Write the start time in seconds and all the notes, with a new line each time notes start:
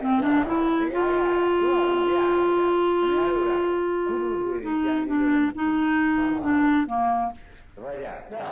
0.00 C4
0.21 D4
0.46 E4
0.91 F4
4.62 D#4
5.06 D4
5.54 D#4
6.41 D4
6.86 A#3